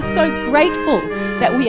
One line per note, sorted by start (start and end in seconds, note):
0.00 0.54 G3
0.00 1.11 D#4
0.00 0.55 A#4
0.00 0.54 D#5
0.55 1.11 G#3
0.55 1.66 G#4
0.55 1.09 C5
1.09 1.39 G3
1.09 1.66 F4
1.09 1.64 D5
1.39 1.66 F3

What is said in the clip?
so grateful that we